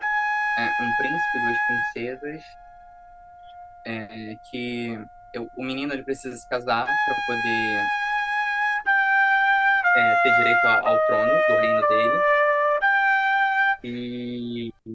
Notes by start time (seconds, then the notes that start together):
0.00 G#5
1.94 F5
6.85 G#5
8.85 G5
9.84 F5
10.84 D#5
11.81 D5
12.80 G5